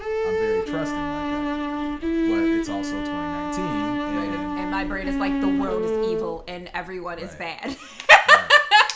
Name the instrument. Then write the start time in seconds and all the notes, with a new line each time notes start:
viola
0.00 A4
0.66 D4
2.02 E4
2.66 D4
5.03 C#4
5.66 A3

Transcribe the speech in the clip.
I'm very trusting like that. But it's also 2019, and right. and my brain is like the right. world is evil and everyone right. is bad.